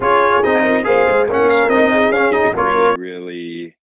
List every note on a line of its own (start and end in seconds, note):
0.00 0.41 C#4
0.00 0.43 F4
0.00 0.63 G#4
0.00 0.43 C#5
0.43 0.85 C4
0.43 0.83 D#4
0.43 0.84 D#5
0.63 0.85 A#4
0.83 1.07 A#3
0.83 1.26 G#4
0.83 1.28 C5
0.83 1.27 F5
1.08 1.28 G#3
1.28 1.68 A#3
1.28 1.71 C#4
1.28 1.92 A#4
1.28 1.50 F#5
1.50 1.69 F5
1.68 2.09 C4
1.68 2.13 D#4
1.68 2.12 D#5
1.92 2.53 G#4
2.09 2.51 C#4
2.09 2.32 C#4
2.09 2.32 F5
2.32 2.54 D#4
2.32 2.53 D#5
2.53 2.96 A#3
2.53 2.96 F4
2.53 2.95 A#4
2.53 2.96 C#5